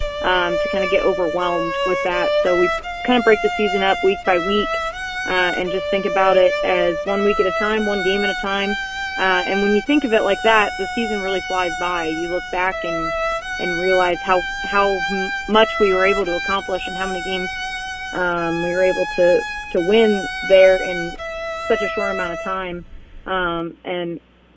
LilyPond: \new Staff \with { instrumentName = "violin" } { \time 4/4 \tempo 4 = 85 d''2 cis''4 d''8 e''8 | f''2 e''4 fis''4 | d''2 e''4 fis''4 | g''2 fis''2~ |
fis''2 e''4 fis''4 | g''2 e''4 g''8 fis''8~ | fis''2 gis''2 | fis''2 e''2 | }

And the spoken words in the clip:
um, to kind of get overwhelmed with that. So we kind of break the season up week by week uh, and just think about it as one week at a time, one game at a time. Uh, and when you think of it like that, the season really flies by. You look back and and realize how how much we were able to accomplish and how many games um, we were able to to win there in such a short amount of time. Um, and